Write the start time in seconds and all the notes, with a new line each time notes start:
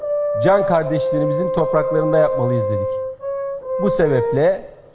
0.00 D5
0.82 C5
3.19 C#5
3.61 C5
4.00 A#4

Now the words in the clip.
can kardeşlerimizin topraklarında yapmalıyız dedik. Bu sebeple